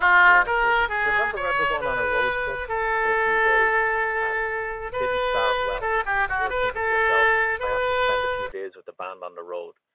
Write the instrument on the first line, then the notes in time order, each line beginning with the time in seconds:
oboe
0.00 F4
0.46 A#4
0.89 G#4
1.36 C#5
1.80 B4
2.68 A4
4.92 B4
5.81 A4
6.05 G4
6.28 F#4
6.49 B4
6.74 A4
7.59 B4